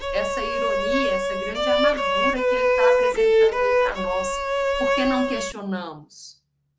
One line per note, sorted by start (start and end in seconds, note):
0.00 1.55 C#5
1.55 1.94 D5
1.97 2.35 C#5
2.35 3.14 B4
3.15 3.52 A4
3.52 3.91 B4
3.94 5.52 C#5